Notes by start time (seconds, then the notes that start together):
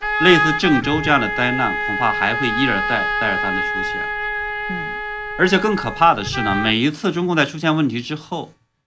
0.01 G#4
0.62 G4
0.83 G#4
6.32 G4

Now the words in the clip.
类似郑州这样的灾难，恐怕还会一而再、再而三的出现。嗯，而且更可怕的是呢，每一次中共在出现问题之后，